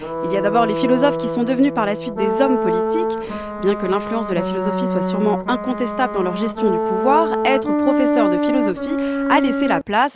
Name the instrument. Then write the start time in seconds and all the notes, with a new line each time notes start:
bassoon
0.00 E3
2.15 A3
3.29 G#3
4.35 F#3
5.44 G#3
6.55 A3
7.63 D4
8.74 C#4